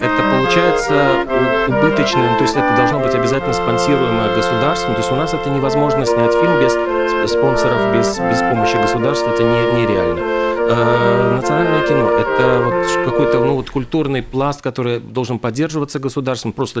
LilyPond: <<
  \new Staff \with { instrumentName = "flute" } { \time 4/4 \tempo 4 = 142 dis''4 f''2 e''4 | d''8 e''8 a''4 g''4 e''4 | f''1~ | f''4~ f''16 e''4 d''4.~ d''16~ |
d''16 c''4 d''4 e''4 f''8.~ | f''4~ f''16 d''2~ d''8. | c''4 d''4 dis''4 f''8 dis''8 | d''4 c''2 d''4 | }
  \new Staff \with { instrumentName = "oboe" } { \time 4/4 c''2 ais'4 c''4 | ais'8 c''4. d''4 c''4~ | c''1~ | c''2~ c''16 ais'4.~ ais'16~ |
ais'16 c''4 ais'2 a'8.~ | a'16 c''4 ais'2~ ais'8. | c''4 ais'2 c''4~ | c''8 ais'4. a'4 ais'4 | }
  \new Staff \with { instrumentName = "clarinet" } { \time 4/4 dis'4 gis'4 g'8 f'8 g'8 a'8 | ais'4 f'8 e'8 d'4 g'4 | a'1~ | a'2~ a'16 f'4.~ f'16~ |
f'2~ f'16 g'4 c'8.~ | c'16 f'2.~ f'8.~ | f'2 g'4 f'4~ | f'4 g'4 f'2 | }
  \new Staff \with { instrumentName = "bassoon" } { \time 4/4 gis8 g8 f8 dis8 cis4 c4 | g4 a4 b4 c'4 | f1~ | f4~ f16 a4 ais4.~ ais16~ |
ais16 a4 ais8 a8 g4 f8.~ | f16 a4 ais2~ ais8. | a4 ais8 a8 g4 a4 | ais4 dis4 f4 ais4 | }
>>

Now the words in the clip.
Это получается убыточное, ну, то есть это должно быть обязательно спонсируемое государством, то есть у нас это невозможно снять фильм без спонсоров, без, без помощи государства, это не, нереально. Э, национальное кино– это вот какой-то, ну, вот культурный пласт, который должен поддерживаться государством просто